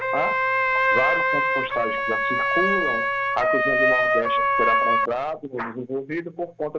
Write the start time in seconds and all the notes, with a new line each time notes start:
0.00 C5
1.70 C#5
3.39 D#5
4.24 C#5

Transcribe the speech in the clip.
Né? Vários pontos postais que já circulam acusando o Nordeste de ser atrasado, desenvolvido por conta